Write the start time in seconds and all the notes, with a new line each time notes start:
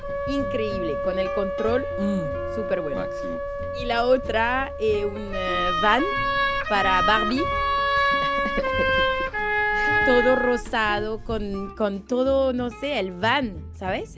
0.00 C#5
5.32 D#5
5.97 C#5
6.65 D#5
7.36 C#5
8.62 C5
9.33 G#4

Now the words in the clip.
Increíble, con el control, mm, súper bueno. Máximo. Y la otra, eh, un eh, van para Barbie, Sí. todo rosado, con, con todo, no sé, el van, ¿sabes?